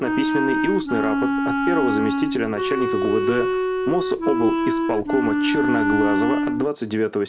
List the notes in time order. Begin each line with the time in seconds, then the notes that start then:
0.00 D#4
0.83 C#4
2.54 F#4
4.18 E4
5.05 D4